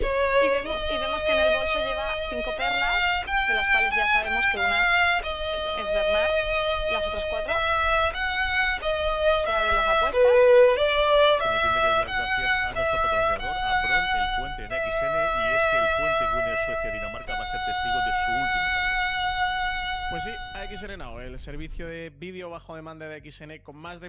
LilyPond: \new Staff \with { instrumentName = "violin" } { \time 4/4 \tempo 4 = 92 cis''4 dis''2. | f''4 g''4 gis''8 g''8 f''4 | dis''2.~ dis''8 e''8~ | e''8 fis''4 dis''4 e''4 b'8~ |
b'8 d''4 e''4 fis''4 e''8~ | e''8 fis''2 e''4.~ | e''2~ e''8 fis''4.~ | fis''1 | }